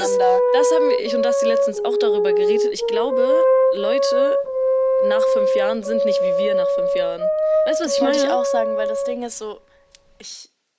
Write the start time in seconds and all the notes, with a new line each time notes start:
0.00 B4
1.04 C#5
1.72 G#4
2.78 A#4
3.08 C5
3.76 C#5
4.44 C5
5.81 C#5
7.18 D#5
7.85 C#5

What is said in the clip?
Das, ist, das haben wir, ich und das die letztens auch darüber geredet. Ich glaube, Leute nach fünf Jahren sind nicht wie wir nach fünf Jahren. Weißt du, was das ich meine? wollte ich auch sagen, weil das Ding ist so, ich,